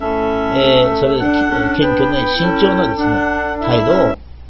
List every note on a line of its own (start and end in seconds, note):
0.00 0.60 A2
0.00 1.18 C#4
0.00 1.77 A4
0.00 1.16 E5
0.60 1.19 A3
1.18 2.34 D4
1.18 1.49 D4
1.18 1.78 F#5
1.49 1.79 C#4
1.78 2.38 B3
1.78 2.38 B4
1.78 2.98 G5
2.34 2.96 C#4
2.34 2.94 E4
2.34 4.14 A4
2.96 3.85 D4
2.96 3.56 D4
2.96 3.58 F#5
3.59 4.14 E4
3.59 4.14 E5
3.85 4.14 C#4